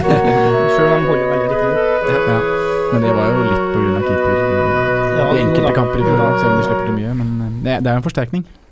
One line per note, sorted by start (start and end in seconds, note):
0.00 1.00 A#3
0.00 1.50 F#4
0.00 1.50 C#5
0.00 0.50 F#5
0.51 1.01 E5
1.00 2.00 B3
1.00 2.02 D#5
1.50 1.73 G#4
1.50 3.00 B4
1.73 1.98 A4
2.00 3.01 E3
2.00 3.00 G#4
2.00 4.02 C#5
3.01 4.02 F#3
3.01 7.01 F#4
3.01 4.00 A#4
4.00 6.00 B3
4.00 5.99 B4
4.00 6.01 D#5
5.99 7.00 F#3
5.99 6.99 A#4
5.99 7.01 C#5